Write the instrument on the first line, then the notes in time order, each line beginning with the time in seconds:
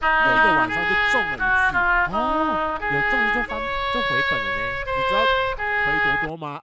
oboe
0.01 D#4
0.68 G#4
1.39 F#4
1.72 F4
2.12 D#4
2.80 G#4
3.48 C#5
4.86 C5
5.58 G#4